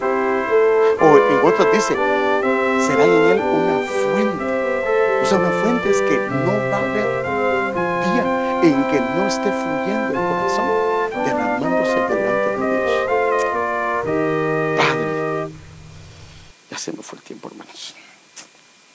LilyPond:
<<
  \new Staff \with { instrumentName = "trumpet" } { \time 4/4 \tempo 4 = 124 c''2 d''4 c''4 | d''4 e''4 f''4 g''4~ | g''4 e''2 d''4~ | d''4 e''2 f''4 |
gis''4 g''2.~ | g''4 a''2 g''8 f''8 | dis''4 d''4 dis''4 f''8 dis''8 | d''4 dis''2. | }
  \new Staff \with { instrumentName = "horn" } { \time 4/4 g'4 a'4 b'4 a'4 | g'2 a'4 g'4 | b'4 c''2. | b'4 c''2.~ |
c''1~ | c''2. d''4 | c''4 b'4 c''2 | ais'1 | }
  \new Staff \with { instrumentName = "trombone" } { \time 4/4 e'2 f'4 e'4 | d'4 c'2 d'4 | g'2 a'2 | g'2. c'4 |
f'2 e'2~ | e'4 f'2 d'4 | dis'8 f'8 g'2 f'4~ | f'4 g'2. | }
  \new Staff \with { instrumentName = "tuba" } { \time 4/4 c'4 a4 gis4 a4 | b4 c'4 a4 b4 | g4 c'8 b8 a8 g8 f4 | g4 c4 c'8 ais8 gis8 g8 |
f4 c'2.~ | c'4 f8 g8 a4 b4 | c'4 g4 c'8 ais8 a4 | ais4 dis2. | }
>>